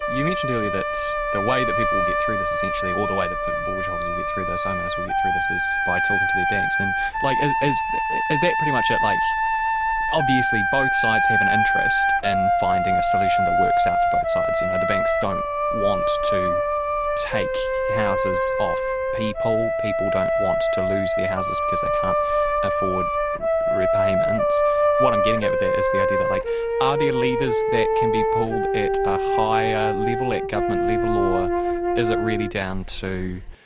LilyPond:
\new Staff \with { instrumentName = "flute" } { \time 4/4 \tempo 4 = 59 d''1~ | d''4 g''2 a''4~ | a''2 g''2 | f''2 e''4 d''4~ |
d''4 c''2 e''4~ | e''4 d''2 e''4 | d''4 c''4 ais'4 a'4 | g'2 f'2 | }